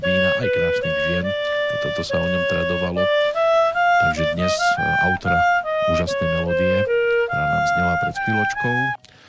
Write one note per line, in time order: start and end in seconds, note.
0.02 0.41 C#5
0.41 0.82 B4
0.82 1.23 C#5
1.23 2.06 D5
2.09 2.92 C#5
2.95 3.34 D5
3.34 3.73 E5
3.73 4.15 F5
4.16 4.36 D5
4.37 4.58 D#5
4.58 4.76 F5
4.76 5.17 G5
5.23 5.63 F5
5.63 6.04 D#5
6.06 6.46 C#5
6.46 6.86 C5
6.86 7.28 A#4
7.28 8.11 F5
8.14 8.54 G5
8.54 8.95 G#5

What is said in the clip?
vína, aj krásnych žien. Aj toto sa o ňom tradovalo. Takže dnes e, autora úžasnej melódie, ktorá nám znela pred chvíľočkou.